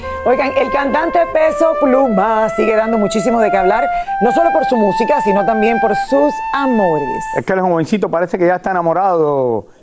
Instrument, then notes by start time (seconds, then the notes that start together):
flute
0.01 C5
1.38 D5
2.03 E5
3.36 F5
4.05 G5
4.71 A5
5.38 G5
6.07 A5